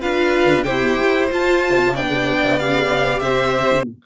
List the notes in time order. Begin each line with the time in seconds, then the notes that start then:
0.00 D4 F4 B4 F5
0.63 E4 G4 C5 G5
1.30 F4 A5
1.93 B3 D4 D5 G5
2.58 G4 F5
3.19 C4 C5 E5